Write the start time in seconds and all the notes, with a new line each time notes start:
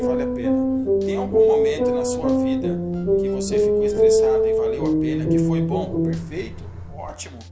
0.00 B3
0.43 C4
0.85 G3
1.32 A3
1.78 B3
2.22 C4
2.62 F3
3.05 G3
3.50 G#3
3.96 A3
4.78 D#3
5.26 E3
5.71 F#3
5.93 E3